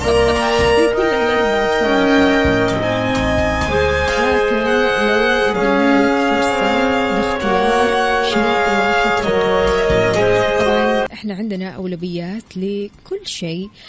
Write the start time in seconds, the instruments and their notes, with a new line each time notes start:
0.00 double bass A#3, trombone A#4, clarinet D5, violin A#5
0.92 double bass D#4, clarinet D#5, violin G5
1.82 double bass C#4
2.79 double bass C4, trombone D#4, violin G#5
3.67 double bass G#3, trombone G#4, clarinet C5
4.64 violin F#5
5.54 double bass C#4, clarinet C#5, violin F5
6.49 double bass C4
7.40 double bass A#3, trombone F#4, violin F#5
8.31 double bass G#3, trombone G#4, violin F5
9.22 double bass F#3, trombone A#4, violin D#5
10.14 double bass G#3, trombone G#4, clarinet C5
10.64 trombone F#4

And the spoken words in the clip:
هي كلها الأربعة بصراحة لكن لو قلنا لك فرصة لاختيار شيء واحد فقط. طبعا إحنا عندنا أولويات لكل شيء.